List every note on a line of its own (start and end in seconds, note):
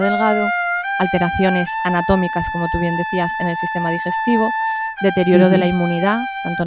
0.00 0.83 F5
0.83 1.66 G5
1.66 4.97 A5
4.97 6.63 G5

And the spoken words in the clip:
delgado, alteraciones anatómicas, como tú bien decías, en el sistema digestivo, deterioro de la inmunidad, tanto a